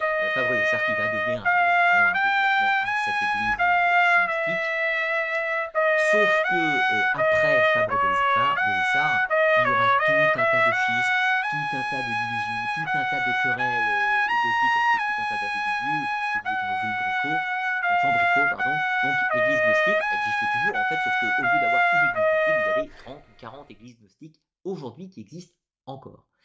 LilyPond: \new Staff \with { instrumentName = "trumpet" } { \time 4/4 \tempo 4 = 84 dis''2 f''4 g''4 | gis''4 f''4 e''2 | dis''4 fis''4 dis''4 cis''4 | fis''4 dis''8 cis''8 dis''8 e''8 fis''4 |
gis''2 fis''4 gis''4 | ais''4 gis''2 fis''4~ | fis''4 f''4 fis''4 dis''4 | gis''4 fis''4 f''4 dis''4 | }